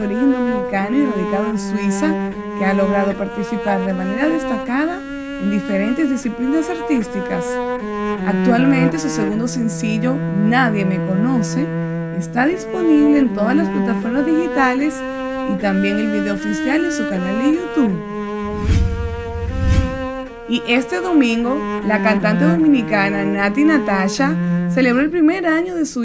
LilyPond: \new Staff \with { instrumentName = "cello" } { \time 4/4 \tempo 4 = 77 b4 gis4 g4 gis4 | ais4 c'4 cis'2 | ais4 b4 gis8 fis8 e8 dis8 | e1 |
a4 g4 b4 c'4 | d'4 dis'8 d'8 c'8 ais8 gis4 | ais4 c'4 ais4. gis8 | g8 f8 dis4 gis4 f4 | }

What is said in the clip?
origen dominicano y radicado en Suiza que ha logrado participar de manera destacada en diferentes disciplinas artísticas. Actualmente su segundo sencillo, Nadie me conoce, está disponible en todas las plataformas digitales y también el video oficial en su canal de YouTube. Y este domingo, la cantante dominicana Nati Natasha celebró el primer año de su